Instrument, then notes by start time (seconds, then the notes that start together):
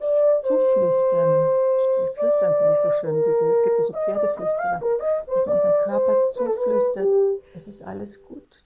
horn
0.00 D5
0.43 C5
2.17 D5
3.04 A#4
3.93 D#5
4.15 D5
4.38 D#5
4.58 F5
4.82 A#4
4.99 D#5
5.27 C5
5.46 D5
5.90 C5
6.36 B4
6.46 A4
6.57 B4
6.97 G4